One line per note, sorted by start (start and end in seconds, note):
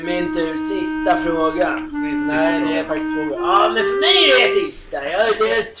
0.00 1.87 D#4
1.90 2.84 D4
2.84 3.31 D#4
3.33 3.76 F4
3.76 4.70 G4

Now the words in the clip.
Min tur. Sista frågan. Det är sista Nej, det är frågan. faktiskt två gånger. Ja, men för mig är det sista. Jag har läst